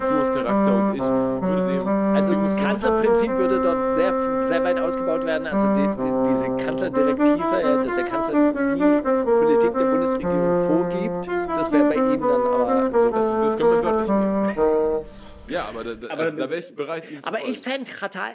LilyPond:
\new Staff \with { instrumentName = "bassoon" } { \time 4/4 \tempo 4 = 128 c'4 g4 c4 fis4 | g2 a8 ais8 c'4~ | c'2.~ c'8. g16~ | g8. c2 c'8 d'8 e'16~ |
e'16 c'8 f'8 e'8 d'8 cis'8 d'8 c'8 ais16~ | ais8. c'4 f2~ f16 | f'8 e'8 d'8 c'8 b4 c'8 ais8 | a4 ais8 a8 g4 dis4 | }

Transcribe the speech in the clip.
Führungscharakter und ich würde dem, also Kanzlerprinzip würde dort sehr, sehr weit ausgebaut werden. Also die, diese Kanzlerdirektive, ja, dass der Kanzler die Politik der Bundesregierung vorgibt, das wäre bei ihm dann aber so. das, das können wir wörtlich nehmen. Ja, aber da, da, Aber also, da wäre ich bereit, ihm aber ich fände Katar